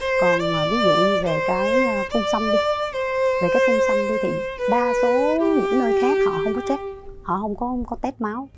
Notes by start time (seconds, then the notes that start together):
0.00 C5
0.39 D5
1.26 C5
2.10 D5
2.92 C5
4.58 B4
5.38 G4